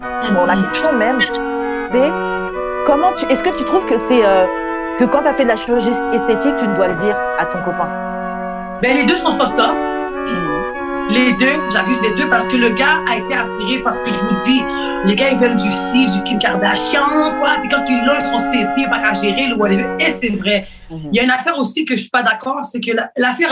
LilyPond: <<
  \new Staff \with { instrumentName = "flute" } { \time 4/4 \tempo 4 = 95 dis''2 fis''2 | d''4 e''8 d''8 cis''4 b'4~ | b'4 fis''4 e''4 dis''4 | cis''2 fis''2 |
gis''2 ais''2~ | ais''2 gis''2 | fis''2. gis''4 | f''2. ais'4 | }
  \new Staff \with { instrumentName = "oboe" } { \time 4/4 fis'2~ fis'8 gis'8 ais'4 | b'2~ b'8 a'4. | g'4 fis'2.~ | fis'2 b'4 a'4 |
d''4 cis''2.~ | cis''4 ais'4 dis''4 cis''8 b'8 | ais'2 b'8 a'8 gis'4~ | gis'2. fis'4 | }
  \new Staff \with { instrumentName = "clarinet" } { \time 4/4 b8 cis'8 dis'4 cis'4 fis'4~ | fis'4 e'2.~ | e'4 cis'2 b4 | ais2 d'8 e'8 fis'4~ |
fis'4 f'4 fis'2~ | fis'2. f'4 | cis'2 dis'2 | cis'1 | }
  \new Staff \with { instrumentName = "bassoon" } { \time 4/4 b,4 b4 ais4 fis4 | b4 gis4 a4 e'4~ | e'4 ais2 b4 | fis2 b8 cis'8 d'4 |
cis'8 b8 cis'4 fis2~ | fis2 b4 cis'4 | fis2 b4 c'4 | cis'2 cis4 fis4 | }
>>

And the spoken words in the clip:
Bon, la Mhm. question même, c'est comment tu. Est-ce que tu trouves que c'est euh, que quand tu as fait de la chirurgie esthétique, tu dois le dire à ton copain? Ben, les deux sont fucked up. Mhm. Les deux, j'accuse les deux parce que le gars a été attiré parce que je vous dis, les gars, ils veulent du si, du Kim Kardashian, quoi. Puis quand ils l'ont, ils sont saisis, ils pas qu'à gérer le whatever. Et c'est vrai. Mhm. Il y a une affaire aussi que je suis pas d'accord, c'est que la- l'affaire